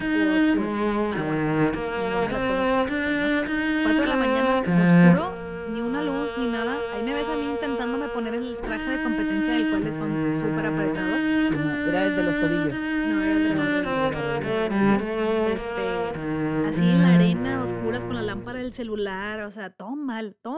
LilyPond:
\new Staff \with { instrumentName = "cello" } { \time 4/4 \tempo 4 = 104 dis'4 gis4 dis4 ais4 | c'4 d'4 dis'4 c'4 | f4 ais2.~ | ais2. dis'4~ |
dis'4 dis2 dis'4 | d'2 dis'4. d'8 | c'8 ais8 a8 g8 a4 ais4 | dis4 f4 ais,2 | }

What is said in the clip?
O a oscuras. Ah, bueno, pues no. Ninguna de las cosas fue, ¿no? Cuatro de la mañana, oscuro, ni una luz, ni nada. Ahí me ves a mí intentándome poner el traje de competencia, el cual son súper apretados. Ajá. Era el de los tobillos. No, era el de No, las el de rodillas. las El de rodillas, las ajá. rodillas. Este, así en la arena, oscuras, con la lámpara del celular, o sea, todo mal, todo